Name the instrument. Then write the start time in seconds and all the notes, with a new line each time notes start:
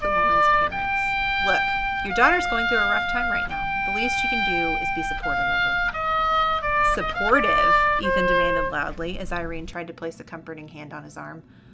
oboe
0.00 D5
0.71 G5
2.09 F5
3.49 G5
5.22 F5
5.93 D#5
6.62 D5
7.00 D#5
7.14 F5
7.33 D5
8.02 C5